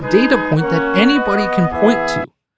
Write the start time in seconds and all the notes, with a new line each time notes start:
0.00 G#3 D#4 G#4 B4
0.55 A#3 C#4 F#4 C#5
1.13 B3 D#5
1.70 E3 G#4 E5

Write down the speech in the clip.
data point that anybody can point to,